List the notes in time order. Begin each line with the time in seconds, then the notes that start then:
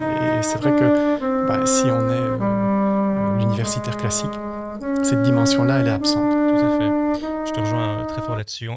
0.00 D#4
0.60 D4
1.19 C4
2.38 G3
3.61 G#3
4.79 C#4
5.99 D4
7.21 D#4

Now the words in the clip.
Et, c'est vrai que bah, si on est l'universitaire classique, cette dimension-là, elle est absente. Tout à fait. Je te rejoins euh, très fort là-dessus.